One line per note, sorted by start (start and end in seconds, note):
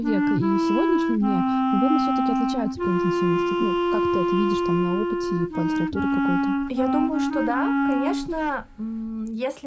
0.00 0.39 D4
0.39 1.18 E4
1.18 2.76 C4
2.76 5.50 F4
5.50 5.89 D#4
5.91 6.70 C#4
6.73 7.09 C4
7.09 7.29 C#4
7.29 7.48 D#4
7.48 8.27 C#4